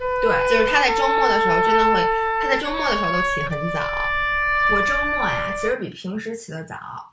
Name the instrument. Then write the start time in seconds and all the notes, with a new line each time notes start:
oboe
0.00 B4
0.86 A4
2.63 C#5
3.50 D5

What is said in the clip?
对，就是他在周末的时候真的会，他在周末的时候都起很早。我周末呀，其实比平时起得早，